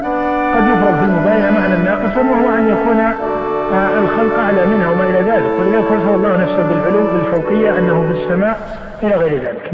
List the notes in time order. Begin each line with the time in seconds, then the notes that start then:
0.00 B3 D4 D5 F#5
0.55 A3
1.06 G3 B4 E5
2.13 A3 C#4 A4
3.18 D3 F#4 D5
5.28 A3 E4 C#5
6.31 F#3 D4 D5
6.84 E4
7.38 D3 F#4 B4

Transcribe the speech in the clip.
قد يفرض في المباينة معنى ناقصا وهو أن يكون آه، الخلق أعلى منها وما إلى ذلك. ولذلك وصف الله نفسه بالعلو بالفوقية أنه في السماء إلى غير ذلك.